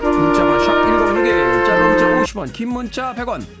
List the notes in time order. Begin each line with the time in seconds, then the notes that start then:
0.00 D4 F4 A#4 D5
0.58 D#4
1.13 F4 A4 C5
1.69 F3 D#4